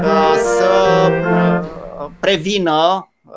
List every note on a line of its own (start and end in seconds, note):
0.00 0.23 G3
0.00 1.20 A#3
0.00 0.44 G4
0.00 0.42 D#5
0.25 0.45 A3
0.42 0.85 A#3
0.42 0.83 F4
0.42 0.82 D5
0.82 1.25 E3
0.82 1.23 G4
0.82 1.62 C5
1.23 1.65 F3
1.23 1.63 A3
1.23 1.64 F4